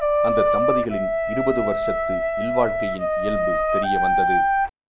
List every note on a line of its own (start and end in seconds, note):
0.00 0.85 D5
0.89 2.98 E5
2.98 3.83 D#5
3.83 4.67 G5